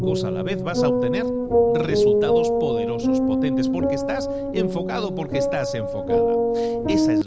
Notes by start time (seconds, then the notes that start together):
0.00 F#3
0.73 B3
1.50 A#3
1.90 G#3
2.26 A#3
3.02 C4
3.80 C#4
4.53 F#3
5.31 C#4
6.08 A#3
6.85 D#4